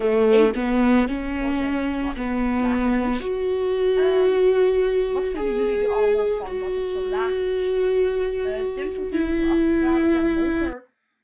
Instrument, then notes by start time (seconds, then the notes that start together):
viola
0.00 A3
0.54 B3
1.08 C#4
2.16 B3
3.20 F#4
5.36 G#4
6.46 F#4
9.12 E4